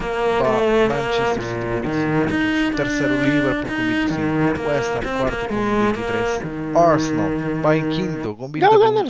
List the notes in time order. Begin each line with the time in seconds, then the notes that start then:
0.00 A#3
0.45 A3
0.91 A#3
1.38 A#2
1.83 D#3
2.30 D#4
2.73 D4
3.68 D#4
4.10 D#3
4.56 A#3
5.04 C4
5.28 A#3
5.49 G#3
5.94 A#3
6.43 D#3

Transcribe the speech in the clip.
va Manchester City con 26 puntos. Tercero Liverpool con 25. West Ham cuarto con 23. Arsenal va en quinto con 20 ¡Go Gunners!